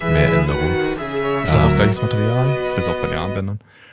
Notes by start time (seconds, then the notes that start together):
0.00 E3 G#4 B4 E5
0.47 D#3 F#4 F#5
0.96 C#3 G#4 E5
1.21 C#5
1.46 F#3 F#4 A#4
1.94 B3 B4 D#5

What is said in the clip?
mehr Änderungen. Ich glaube ähm, auch gleiches Material, bis auf bei den Armbändern.